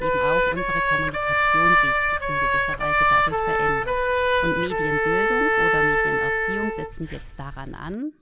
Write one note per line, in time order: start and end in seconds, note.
0.00 0.55 B4
0.55 1.11 C#5
1.12 2.20 D5
2.20 2.76 C#5
2.79 3.31 D5
3.31 3.86 A4
3.86 4.69 B4
4.69 6.91 A4